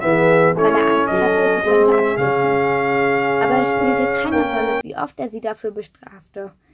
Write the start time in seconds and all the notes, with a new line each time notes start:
0.00 E3 B3 G#4 E5
0.54 A3 C#4 E4 C#5
1.06 F#3 A4 D#5
1.61 G#3 C4 G#4
1.91 E5
2.17 C#3 C#4 F5
3.78 C#4
4.31 A#3 A#4 G5